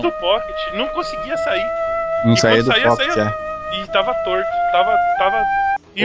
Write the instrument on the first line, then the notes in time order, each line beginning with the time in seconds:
flute
0.00 D#5
1.28 E5
2.56 D#5
3.88 E5
4.50 F5
5.14 G5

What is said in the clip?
do pocket, não conseguia sair. Não E saía do saía, pocket, saía- é. E tava torto, tava. tava... E